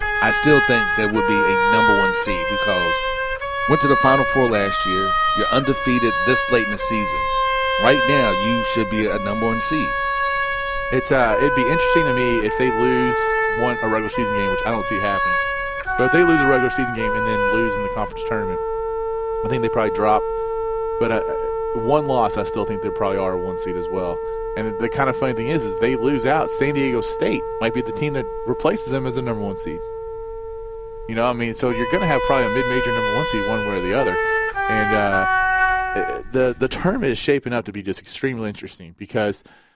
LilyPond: \new Staff \with { instrumentName = "oboe" } { \time 4/4 \tempo 4 = 53 gis'4 ais'4 c''4 cis''4 | dis''4 cis''4 c''2 | cis''2 b'4 a'4~ | a'8 b'8 cis''4 fis'4 b'4 |
a'1~ | a'1~ | a'1 | b'2 a'8 g'8 fis'4 | }